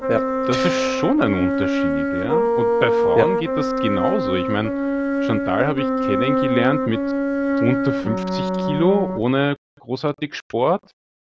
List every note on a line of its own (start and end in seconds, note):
0.00 1.15 C4
1.16 2.28 C#4
2.28 3.43 A#3
3.44 4.59 C4
4.63 5.75 C#4
5.75 6.89 C4
6.89 8.03 C#4
8.03 9.19 F#3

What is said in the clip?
Ja. Das ist schon ein Unterschied, ja. Und bei Frauen ja. geht das genauso. Ich meine, Chantal habe ich kennengelernt mit unter 50 Kilo, ohne großartig Sport.